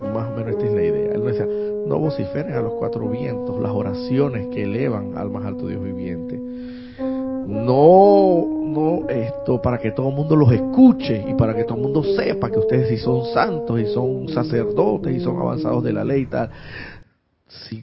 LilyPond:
\new Staff \with { instrumentName = "tuba" } { \time 4/4 \tempo 4 = 120 cis'4 gis2. | cis'4 ais4 b2~ | b1~ | b2 c'4 cis'4 |
dis'2 cis'2~ | cis'4 c'4 cis'8 c'8 ais8 gis8 | g4 a4 ais4. gis8 | g8 dis8 gis8 g8 f4 dis4 | }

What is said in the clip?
más o menos esta es la idea. Él no decía, no vociferen a los cuatro vientos las oraciones que elevan al más alto Dios viviente no, no esto para que todo el mundo los escuche y para que todo el mundo sepa que ustedes sí son santos y son sacerdotes y son avanzados de la ley y tal. Si